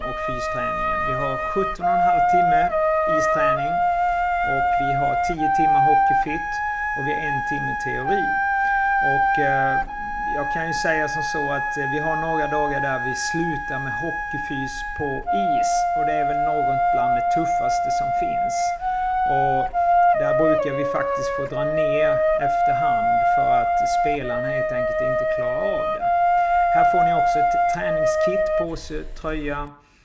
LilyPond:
\new Staff \with { instrumentName = "flute" } { \time 4/4 \tempo 4 = 67 dis''2 f''4 dis''4 | f''2 g''4 gis''4~ | gis''4 g''2 gis''4~ | gis''1~ |
gis''4 f''2.~ | f''4 fis''4 f''8 dis''8 cis''4 | dis''4 f''2 dis''4~ | dis''4 f''2 dis''4 | }